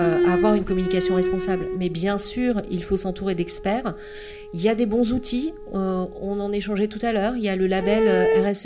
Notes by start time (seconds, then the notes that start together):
0.00 F4
0.68 F#4
1.95 G#4
7.81 A4